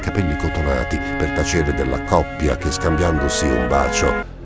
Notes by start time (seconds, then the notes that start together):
0.00 C#4 G#4 F5
0.98 C#3
2.05 C#4
2.59 A#3 F#4 C#5
3.14 A3 B3 D#5
3.68 G#3 G#4 F5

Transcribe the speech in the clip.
capelli cotonati per tacere della coppia che, scambiandosi un bacio,